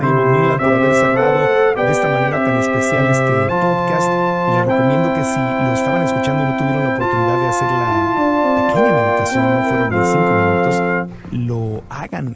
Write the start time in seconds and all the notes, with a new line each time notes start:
0.00 C3 E4 G4 C5
0.58 C4 G4 C5 E5
1.15 B3 A4 F#5
1.46 A3
1.75 B3 G4 D5 G5
2.32 C4 C5 E5
2.94 C3
3.48 F3 F4 A5
4.65 C4 E4 G5
6.99 F4 A5
7.88 E4
8.16 D4 D5
8.43 C4
8.73 A#3 G5
9.31 C4 E4 C5
9.63 A#4
9.90 F3 C4 A4 F5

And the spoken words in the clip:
a Eamon Milan por haber cerrado de esta manera tan especial este podcast. Les recomiendo que si lo estaban escuchando y no tuvieron la oportunidad de hacer la pequeña meditación, no fueron ni cinco minutos, lo hagan